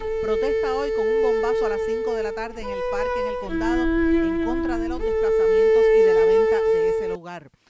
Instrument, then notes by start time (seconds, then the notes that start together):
viola
0.00 A4
2.61 B4
3.48 E4
4.99 A4